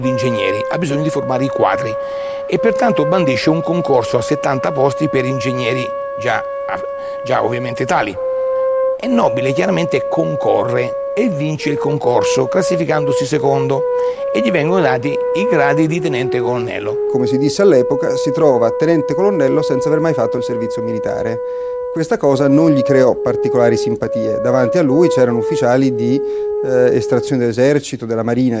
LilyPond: \new Staff \with { instrumentName = "horn" } { \time 4/4 \tempo 4 = 70 c''4 cis''2 c''4 | cis''1~ | cis''4. c''4 cis''4.~ | cis''4. ais'8 b'8 cis''8 b'8 ais'8 |
b'8 cis''8 ais'8 b'4 fis'4 gis'8~ | gis'8 b'2.~ b'8~ | b'2 cis''4 gis'4 | cis''4 b'8 a'8 gis'2 | }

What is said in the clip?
di ingegneri, ha bisogno di formare i quadri e pertanto bandisce un concorso a 70 posti per ingegneri già, già ovviamente tali. E Nobile chiaramente concorre e vince il concorso classificandosi secondo e gli vengono dati i gradi di tenente colonnello. Come si disse all'epoca, si trova tenente colonnello senza aver mai fatto il servizio militare. Questa cosa non gli creò particolari simpatie. Davanti a lui c'erano ufficiali di eh, estrazione dell'esercito, della marina,